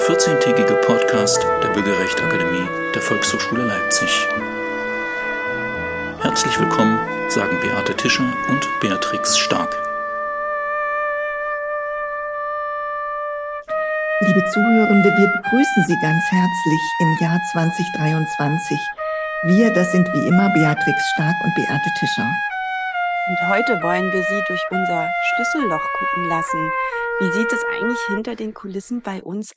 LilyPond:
\new Staff \with { instrumentName = "trumpet" } { \time 4/4 \tempo 4 = 68 g'4. a'8 b'4 cis''4 | d''4 b'2 a'4 | b'4 cis''4 d''2~ | d''2.~ d''8 dis''8~ |
dis''8 f''4 g''8 gis''8 ais''4 gis''8~ | gis''4. dis''4. f''8 g''8 | gis''4. fis''8 f''4 dis''4 | f''4 cis''4 c''8 ais'4. | }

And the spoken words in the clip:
14-tägige Podcast der Bürgerrechtsakademie der Volkshochschule Leipzig. Herzlich willkommen, sagen Beate Tischer und Beatrix Stark. Liebe Zuhörende, wir begrüßen Sie ganz herzlich im Jahr 2023. Wir, das sind wie immer Beatrix Stark und Beate Tischer. Und heute wollen wir Sie durch unser Schlüsselloch gucken lassen. Wie sieht es eigentlich hinter den Kulissen bei uns